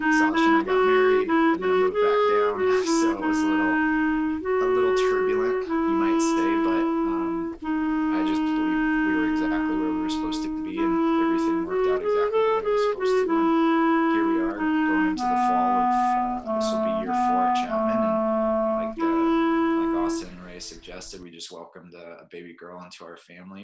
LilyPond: \new Staff \with { instrumentName = "clarinet" } { \time 4/4 \tempo 4 = 95 dis'8 e'8 fis'4 e'8 fis'8 gis'4 | fis'8 e'8 dis'2 fis'4~ | fis'4 e'2. | dis'1~ |
dis'4 e'4. fis'8 gis'8 a'8 | gis'8 fis'8 e'2 dis'4 | b2 a4 b4 | a2 e'2 | }